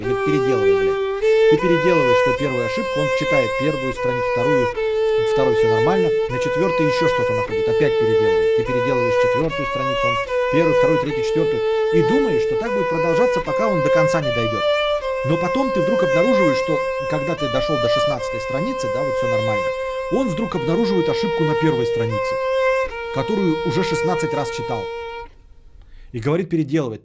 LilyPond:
\new Staff \with { instrumentName = "violin" } { \time 4/4 \tempo 4 = 76 g'4. a'8 b'4 c''4~ | c''4 b'4 a'2 | b'4. a'4. b'4 | cis''4 b'4 a'2 |
b'4 c''4 d''4 c''4~ | c''2 d''4 c''4~ | c''2 ais'2 | c''4 ais'2. | }